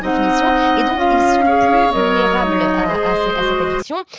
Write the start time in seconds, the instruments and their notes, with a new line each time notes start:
0.00 bassoon C4, clarinet D#4, oboe D#5, flute F#5
0.94 bassoon C#4, clarinet F4, flute F5
1.45 clarinet G#4, oboe C#5
1.91 bassoon F#3, clarinet A#4, flute D#5
2.41 clarinet D#4
2.87 bassoon G#3, clarinet G#4, oboe C5
3.35 clarinet F#4